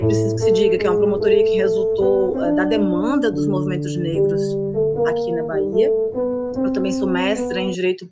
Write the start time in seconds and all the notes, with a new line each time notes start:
0.00 A2
0.40 A3
0.78 G#3
1.20 A3
2.00 B3
2.33 C4
2.42 D4
3.32 D3
4.14 G3
4.74 A3
4.95 A#3
5.52 G3
5.72 A3
6.14 B3
6.55 C4
7.35 B3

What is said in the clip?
preciso que se diga que é uma promotoria que resultou uh, da demanda dos movimentos negros aqui na Bahia. Eu também sou mestra em Direito